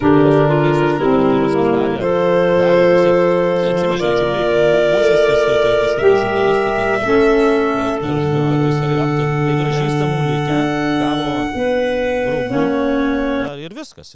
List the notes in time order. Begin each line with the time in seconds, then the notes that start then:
0.00 D3 D4 G4 A#4
0.48 F4
0.98 G3 C4 E4
1.51 A#3
1.99 F3 F4 A4 C5
3.98 A#3 A#4 D5
4.97 A3
5.97 G3 G4 E5
7.00 A3 C#4 A4
7.97 D3 D4 F#5
10.47 D4
11.53 B3 B4
12.47 A#3 C#4 C#5